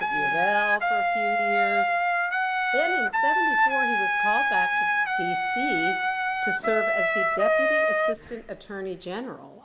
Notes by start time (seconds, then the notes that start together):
0.00 G#5
0.80 F5
2.31 F#5
3.12 A5
3.69 G#5
5.06 F#5
6.63 E5
7.38 D#5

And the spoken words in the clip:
at U of L for a few years. Then in 74, he was called back to D.C. to serve as the Deputy Assistant Attorney General